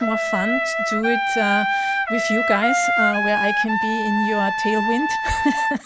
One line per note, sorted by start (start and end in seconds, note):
0.00 1.03 E5
1.03 2.06 G5
2.06 2.59 E5
2.61 3.12 F5
3.12 3.65 G#5
3.67 5.76 A5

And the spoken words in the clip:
more fun to do it uh, with you guys, uh, where I can be in your tailwind.